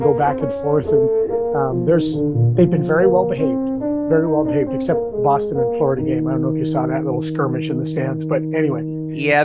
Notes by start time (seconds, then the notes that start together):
0.00 A#3
0.26 C4
0.40 C#4
0.85 A3
1.29 A#3
1.70 F3
1.91 D#3
2.14 D3
2.33 A#2
2.56 F3
2.98 A#3
3.37 C4
3.80 D4
4.22 D#4
4.45 D4
4.66 C4
4.91 A#3
5.11 G#3
5.53 A#3
5.97 D#3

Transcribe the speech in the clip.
go back and forth and um, there's they've been very well behaved very well behaved, except Boston and Florida game. I don't know if you saw that little skirmish in the stands, but anyway. Yeah,